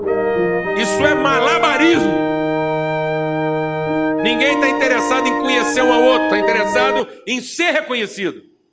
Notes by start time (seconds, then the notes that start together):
0.00 G3 A#3 D#4 D#5
0.34 F3 F4
0.63 G3 D#4 G4
0.98 D#3
1.27 A#3 A#4 F5
1.62 D4
1.92 D#3 D#4 G5
3.86 D#4
4.17 G#5
4.46 D4 F4 A#5
4.80 D#4
4.95 F4
5.43 G#5
5.73 D#4 G5
6.10 G#5
6.38 G3 D#5 A#5
6.72 G#3